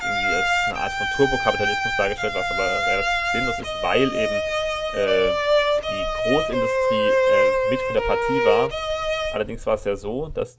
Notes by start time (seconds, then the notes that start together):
0.00 F5
0.75 G5
2.17 F5
3.64 D#5
5.07 D5
5.82 D#5
6.52 C5
7.96 A#4
8.70 D#5